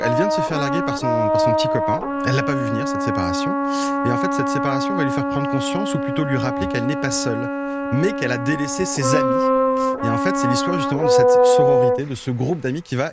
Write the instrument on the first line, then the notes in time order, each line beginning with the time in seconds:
trombone
0.00 D#4
0.51 C#4
1.00 D#4
2.03 C#4
9.00 C4
9.98 C#4
11.00 B3